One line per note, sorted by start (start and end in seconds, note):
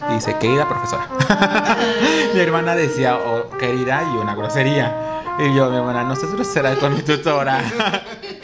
0.00 0.22 D4
0.24 0.45 D#4
0.45 1.08 F4
1.08 1.30 C4
1.31 1.72 D4
1.72 3.47 A#4
3.51 3.93 G4
3.93 4.37 F4
4.39 5.25 D#4
5.25 5.68 F4
5.68 5.90 D#4
5.91 6.13 F4
6.13 6.57 G4
6.58 7.00 G#4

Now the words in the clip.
Y dice, querida profesora. mi hermana decía, oh, querida, y una grosería. Y yo, mi hermana, no seas grosera con mi tutora.